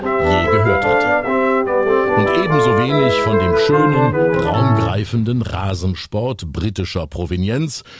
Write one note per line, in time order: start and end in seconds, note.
0.00 0.20 C4
0.00 0.23 C4
0.00 0.41 G4
0.00 0.64 E5
0.20 0.41 B3
0.20 0.44 D4
0.42 0.63 A3
0.42 0.81 E4
0.42 0.63 C5
0.63 0.83 G3
0.63 0.82 B4
0.63 1.23 F5
0.81 1.03 A3
0.81 1.22 D4
0.81 1.02 C5
1.03 1.24 B3
1.03 1.24 D5
1.23 1.66 C4
1.23 1.65 C4
1.23 2.45 G4
1.23 1.64 E5
1.65 1.84 G3
1.65 1.86 B3
1.65 2.89 D5
1.84 2.04 A3
1.84 2.08 C4
2.06 2.47 B3
2.06 2.25 D4
2.25 2.46 E4
2.45 2.88 A3
2.45 2.89 F4
2.45 2.86 A4
2.87 3.29 G#3
2.87 3.71 E4
2.87 3.28 B4
2.87 3.31 E5
3.29 3.70 A3
3.29 4.11 A4
3.29 3.52 C5
3.52 3.71 B4
3.71 4.12 D3
3.71 3.91 F4
3.71 4.12 C5
3.93 4.11 D4
4.11 4.53 E3
4.11 4.32 B3
4.11 4.52 G#4
4.11 4.52 B4
4.33 4.43 C4
4.44 4.53 D4
4.52 4.95 A2
4.52 4.94 C#4
4.52 4.95 E4
4.52 4.94 A4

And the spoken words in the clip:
je gehört hatte. Und ebenso wenig von dem schönen, raumgreifenden Rasensport britischer Provenienz,